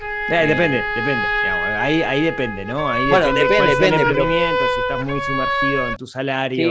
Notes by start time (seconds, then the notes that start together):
0.00 G#4
2.77 C#5
3.21 B4
3.90 A#4
4.12 B4
5.07 C#5